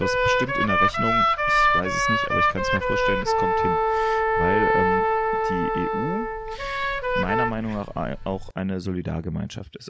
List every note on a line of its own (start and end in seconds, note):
0.00 0.46 B4
0.47 0.67 C#5
0.67 0.90 D5
0.93 1.37 E5
1.37 1.83 D5
1.83 2.29 C#5
2.29 2.52 D5
2.56 2.79 C5
2.80 3.25 B4
3.25 6.58 A4
6.58 7.02 C#5
7.02 7.25 B4
7.28 7.51 A4